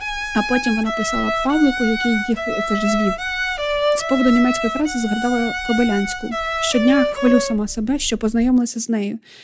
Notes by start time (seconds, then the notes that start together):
0.00 G#5
0.85 E5
1.49 F#5
2.36 E5
3.18 F#5
3.57 D5
3.99 E5
4.85 F#5
6.31 E5
6.72 D5
7.15 C#5